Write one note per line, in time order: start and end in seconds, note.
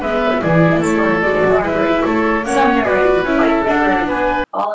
0.00 0.42 G#3
0.00 0.42 B3
0.00 0.41 B4
0.00 0.42 E5
0.42 0.82 E3
0.42 1.22 E4
0.42 0.80 G#4
0.42 0.82 D5
0.80 1.22 A3
0.80 1.61 A4
0.80 1.21 C#5
1.21 1.42 G#3
1.21 1.62 F#4
1.21 1.61 D5
1.44 1.62 F#3
1.62 2.02 G#3
1.62 2.43 E4
1.62 2.04 B4
1.62 2.05 E5
2.04 2.43 A3
2.04 2.45 A4
2.04 2.45 C#5
2.43 2.84 A#3
2.43 2.84 C#4
2.43 2.85 C#5
2.43 2.83 F#5
2.83 3.23 B3
2.83 3.25 F#4
2.83 3.46 B4
2.83 3.24 D5
3.23 3.64 C#4
3.23 3.66 E4
3.23 3.65 E5
3.46 4.07 A4
3.66 4.44 D4
3.66 4.06 D4
3.66 4.07 F#5
4.06 4.44 B3
4.06 4.44 B4
4.06 4.44 G#5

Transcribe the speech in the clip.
including Peninsula and Gig Harbor and Sumner and White River and all